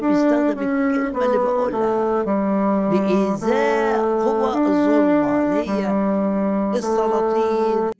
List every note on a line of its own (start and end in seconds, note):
0.00 0.55 D4
0.55 1.11 C#4
1.13 1.70 B3
1.71 2.24 A3
2.24 3.38 G3
3.40 4.52 A3
4.52 5.65 D4
5.66 6.79 G3
6.81 7.92 A3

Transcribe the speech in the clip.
بيستخدم الكلمة اللي بقولها لإيذاء قوى الظلمة اللي هي السلاطين